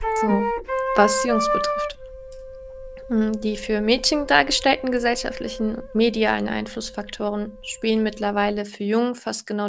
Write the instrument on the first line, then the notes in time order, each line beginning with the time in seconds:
flute
0.02 A4
0.28 A#4
0.67 C5
1.27 D5
1.91 C5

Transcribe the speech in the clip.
So, was Jungs betrifft. Hm, die für Mädchen dargestellten gesellschaftlichen und medialen Einflussfaktoren spielen mittlerweile für Jungen fast genau